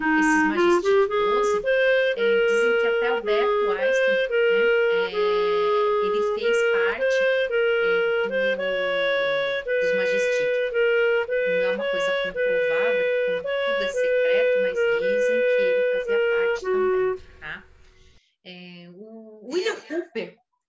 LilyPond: \new Staff \with { instrumentName = "clarinet" } { \time 4/4 \tempo 4 = 112 dis'4 f'8 g'8 gis'4 c''4 | ais'2 gis'4 c''4 | ais'4. gis'2~ gis'8 | ais'4 c''4 ais'4. c''8 |
cis''2 b'2 | ais'4 b'4 cis''4 b'4~ | b'4 cis''4 b'4. ais'8 | b'2 ais'4 fis'4 | }